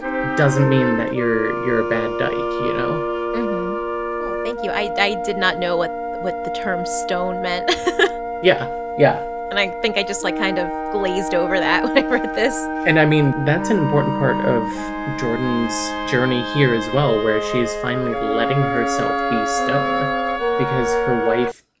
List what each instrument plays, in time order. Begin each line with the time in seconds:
0.00 bassoon C4, clarinet D#4, oboe G4, flute C5
0.59 oboe A4
1.12 bassoon A#3, clarinet F4, oboe A#4, flute D5
4.52 clarinet D4, flute F5
10.20 bassoon D#4, clarinet D#4, flute G5
13.55 bassoon G3, flute A#5
14.71 bassoon G#3, oboe C5, flute G#5
16.99 clarinet G#4, flute D#5
18.10 bassoon C#4, oboe C#5, flute F5
19.55 bassoon C4
20.37 bassoon A#3, clarinet A#4, flute F#5